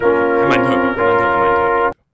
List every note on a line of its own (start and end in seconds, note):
0.00 0.49 A#3
0.00 0.98 C#4
0.00 0.95 F4
0.00 1.93 A#4
0.49 0.96 C4
0.96 1.93 C#4
0.96 1.93 F4
0.96 1.92 A#4